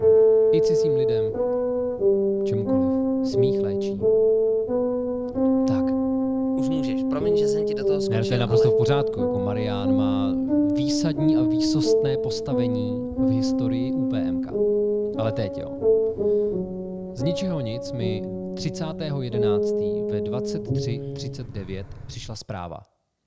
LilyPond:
\new Staff \with { instrumentName = "tuba" } { \time 4/4 \tempo 4 = 90 a2 b4 g4 | c'4 g4 a4 b4 | c'2~ c'8. gis4 g16~ | g8. a4 b4 c'4 d'16~ |
d'8. dis'4 a4 b4 c'16~ | c'4.~ c'16 gis4 cis'4 a16~ | a16 gis8 fis4 cis'4~ cis'16 fis4~ | fis4 gis2 cis4 | }